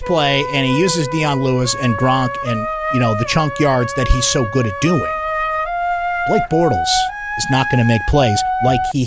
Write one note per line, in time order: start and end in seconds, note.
0.01 1.63 B4
1.63 2.44 C#5
2.45 3.25 D#5
3.25 4.85 C#5
4.85 5.65 D#5
5.65 6.46 F5
6.49 7.08 F#5
7.08 8.09 G#5
8.11 8.92 F#5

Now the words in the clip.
play and he uses Dion Lewis and Gronk and you know the chunk yards that he's so good at doing, Blake Bortles is not going to make plays like he